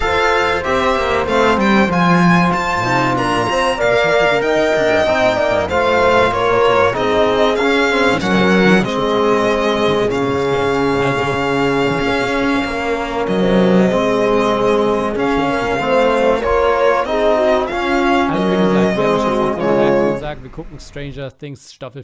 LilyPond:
<<
  \new Staff \with { instrumentName = "violin" } { \time 4/4 \tempo 4 = 95 f''4 e''4 f''8 g''8 gis''4 | a''4 ais''4 f''4 g''4~ | g''4 f''4 cis''4 dis''4 | f''4 fis''4 dis''2 |
f''1~ | f''4 dis''2. | f''2 cis''4 dis''4 | f''4 dis''2 cis''4 | }
  \new Staff \with { instrumentName = "horn" } { \time 4/4 c''1~ | c''4 ais'8 c''8 d''4 dis''4~ | dis''8 d''8 c''4 ais'4 gis'4~ | gis'4 ais'4 gis'2~ |
gis'1 | ais'2 gis'2~ | gis'8 ais'8 c''4 ais'4 gis'8 fis'8 | f'4 ais'4 gis'8 fis'8 f'4 | }
  \new Staff \with { instrumentName = "trombone" } { \time 4/4 a'4 g'4 c'4 f'4~ | f'2 ais'2 | dis'4 f'2 dis'4 | cis'8 c'8 cis'4 c'2 |
cis'1~ | cis'2 c'2 | cis'4 c'4 f'4 dis'4 | cis'2 c'4 gis4 | }
  \new Staff \with { instrumentName = "cello" } { \time 4/4 f'4 c'8 ais8 a8 g8 f4 | f'8 dis'8 d'8 c'8 ais4 dis'8 d'8 | c'8 ais8 a4 ais4 c'4 | cis'4 fis4 gis2 |
cis2. cis'4 | ais4 fis4 gis2 | cis'4 a4 ais4 c'4 | cis'4 fis4 gis4 cis4 | }
>>